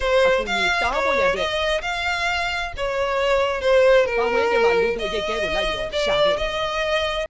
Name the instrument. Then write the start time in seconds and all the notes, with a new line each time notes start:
violin
0.00 C5
0.46 F5
0.93 C#5
1.35 D#5
1.81 F5
2.76 C#5
3.61 C5
4.06 A#4
4.98 D#5
5.92 D5
6.36 D#5